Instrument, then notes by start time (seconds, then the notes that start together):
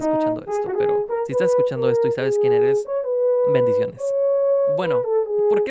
horn
0.00 D#4
0.46 G#4
0.66 F#4
0.74 G#4
1.08 A#4
1.31 B4
1.75 A#4
2.18 G#4
2.85 C#5
3.04 B4
3.97 C#5
4.82 B4
5.03 A4
5.25 G#4